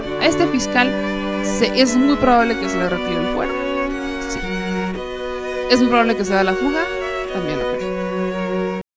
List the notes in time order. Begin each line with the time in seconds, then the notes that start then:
0.00 D3 D4 F#4 D5
0.54 G3 B4
1.84 G#3 E5
2.36 A#3 C#4 F#4 F#5
2.63 E5
2.87 B3 D5
3.40 C#4 C#5
3.90 A#3 F#5
4.42 F#3 F#4 A#4
4.94 B3 B4 D#5
6.24 A#3 C#5 F#5
7.00 E5
7.27 B3 D#5
7.54 B4
7.79 F#3 C#5
8.31 A#4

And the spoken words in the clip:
A este fiscal se, es muy probable que se le retire el fuero, sí. Es muy probable que se da la fuga, también lo creo.